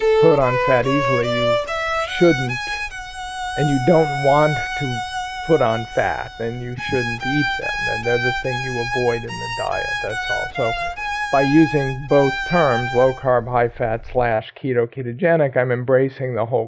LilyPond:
\new Staff \with { instrumentName = "violin" } { \time 4/4 \tempo 4 = 144 a'4 b'4 cis''4 d''4 | e''4 fis''4 gis''4 fis''4~ | fis''1~ | fis''1~ |
fis''16 gis''4 g''4 gis''4 g''8.~ | g''16 gis''2 ais''4 gis''8.~ | gis''16 fis''4 f''4 gis''4.~ gis''16~ | gis''4 g''2. | }